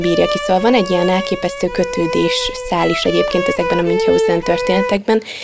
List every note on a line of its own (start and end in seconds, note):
0.01 0.56 D5
0.56 1.66 C#5
1.66 2.76 B4
2.77 3.04 E5
3.05 3.30 D5
3.30 3.57 C#5
3.57 3.84 B4
3.85 4.40 A4
4.41 4.96 B4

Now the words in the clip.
bírja ki. Szóval van egy ilyen elképesztő kötődés szál is egyébként ezekben a Münchhausen történetekben,